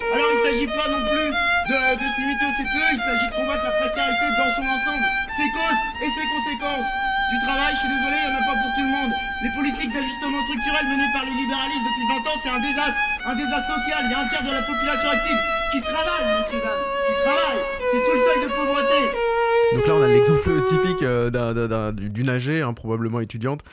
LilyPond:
\new Staff \with { instrumentName = "violin" } { \time 4/4 \tempo 4 = 91 ais'4 dis''4 f''8 g''8 gis''4 | g''8 f''8 dis''4 f''4 g''4 | a''4 ais''4 g''2~ | g''2. ais''4 |
gis''4 ais''2 gis''4 | fis''2 e''2 | dis''4 cis''2 b'4 | cis''4 ais'4 gis'4 fis'4 | }